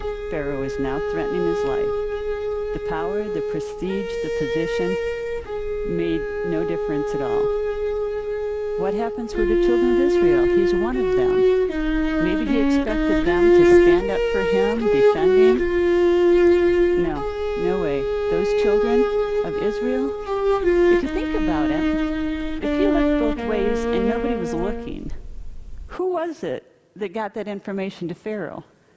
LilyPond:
\new Staff \with { instrumentName = "viola" } { \time 4/4 \tempo 4 = 77 gis'1~ | gis'4 ais'2 gis'4~ | gis'1 | f'2 fis'4 dis'4 |
cis'8 dis'8 f'4 ais'4 gis'8 fis'8 | f'2 gis'2~ | gis'2 g'8 f'8 dis'4~ | dis'4 d'4 ais2 | }